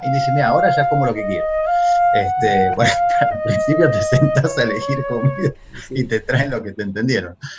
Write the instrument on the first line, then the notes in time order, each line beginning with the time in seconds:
flute
0.00 F5
1.14 D#5
1.66 F5
2.19 F#5
2.78 F5
3.30 D#5
4.43 C#5